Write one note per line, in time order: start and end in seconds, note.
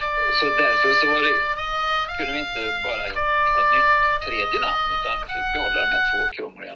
0.00 1.56 D5
1.56 2.08 D#5
2.08 3.13 F5
3.15 4.20 D5
4.20 5.25 D#5
5.28 6.32 F#5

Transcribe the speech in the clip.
så därför så var det, kunde vi inte bara ett nytt tredje namn utan vi fick behålla de här två krångliga